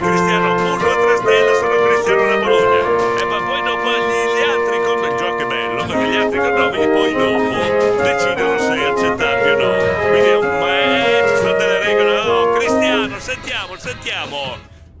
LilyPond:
<<
  \new Staff \with { instrumentName = "trumpet" } { \time 4/4 \tempo 4 = 147 c''2 d''4 dis''4 | d''4 dis''4 c''4 d''4~ | d''1~ | d''2~ d''8 dis''4 f''8~ |
f''8 dis''2. f''8~ | f''8 fis''4 f''8 dis''8 f''4 dis''8~ | dis''4. f''2~ f''8 | dis''2 cis''4 dis''4 | }
  \new Staff \with { instrumentName = "horn" } { \time 4/4 a'2 ais'4 c''4 | ais'2 c''4 ais'4~ | ais'1~ | ais'2~ ais'8 gis'4.~ |
gis'8 g'4 gis'4 c''4 cis''8 | c''8 ais'4 gis'4 cis''4.~ | cis''8 c''4 cis''2~ cis''8~ | cis''4 c''4 ais'4. gis'8 | }
  \new Staff \with { instrumentName = "trombone" } { \time 4/4 f'1~ | f'4 g'4 f'2~ | f'1~ | f'2~ f'8 dis'4 cis'8 |
c'8 ais4 c'8 dis'8 gis'4.~ | gis'8 cis'8 dis'8 f'4 ais'4.~ | ais'8 gis'2~ gis'8 ais'4~ | ais'4 gis'4 f'4 dis'4 | }
  \new Staff \with { instrumentName = "tuba" } { \time 4/4 f2 ais4 a4 | ais4 g4 a4 ais4~ | ais1~ | ais2~ ais8 c'4 cis'8~ |
cis'8 dis'4 c'4 gis4 cis'8~ | cis'8 ais8 c'8 cis'8 c'8 ais8 gis8 fis8~ | fis8 gis4 cis'4 c'8 ais8 gis8 | fis4 gis4 ais4 c'4 | }
>>